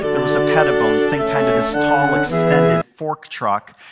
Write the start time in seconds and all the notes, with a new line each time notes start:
0.00 D3 F#4 A4 D5
0.60 D4
1.17 A3 C#4 E5
1.69 D3 D4 F#5
1.98 C#4
2.25 E3 B3 G#4 E5